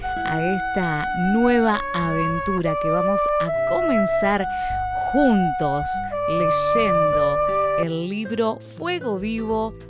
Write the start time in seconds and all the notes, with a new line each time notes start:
0.01 F#5
1.72 C#5
2.63 D5
3.46 E5
4.37 F#5
6.11 D5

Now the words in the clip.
a esta nueva aventura que vamos a comenzar juntos leyendo el libro Fuego Vivo,